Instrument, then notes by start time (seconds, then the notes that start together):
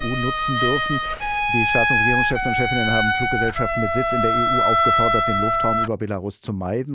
oboe
0.00 D#5
1.20 G#5
2.34 F#5
3.55 E5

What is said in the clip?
EU nutzen dürfen. Die Staats- und Regierungschefs und Chefinnen haben Fluggesellschaften mit Sitz in der EU aufgefordert, den Luftraum über Belarus zu meiden.